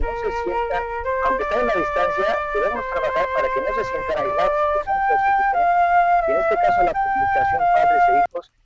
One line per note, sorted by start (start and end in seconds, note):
0.01 1.04 A#4
1.04 1.38 C5
1.38 2.75 D5
2.75 4.13 C5
4.14 4.83 D5
4.86 5.53 G5
5.53 6.21 F5
6.21 6.55 E5
6.55 6.89 F5
6.93 7.58 G5
7.58 8.26 F5